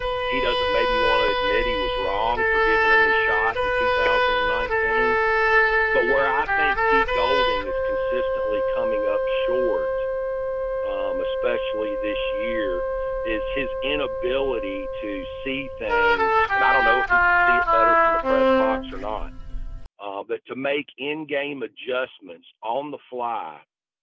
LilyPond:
\new Staff \with { instrumentName = "oboe" } { \time 4/4 \tempo 4 = 102 b'1 | a'2 b'2 | a'2. g'8 a'8 | b'4 c''2.~ |
c''1~ | c''1~ | c''2. ais'8 a'8 | g'4 f'4 e'4 c'4 | }